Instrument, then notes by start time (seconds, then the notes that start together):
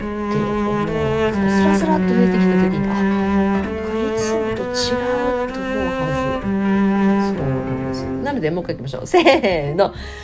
cello
0.00 G#3
0.87 A3
1.33 G3
1.81 F#3
2.71 G3
3.65 A3
4.57 B3
5.49 C4
6.42 G3
7.36 C3